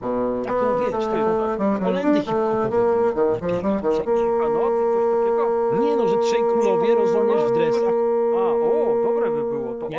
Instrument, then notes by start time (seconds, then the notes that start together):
bassoon
0.01 B2
0.46 B3
0.91 A3
1.58 G3
1.79 F#3
2.01 D4
2.26 A3
2.70 A#3
3.14 D#3
3.41 F3
3.62 G3
3.81 D#3
4.04 A#3